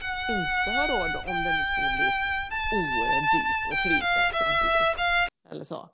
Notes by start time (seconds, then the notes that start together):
0.00 F#5
1.27 G5
2.50 A5
3.71 G5
4.01 F5
4.32 E5
4.97 F5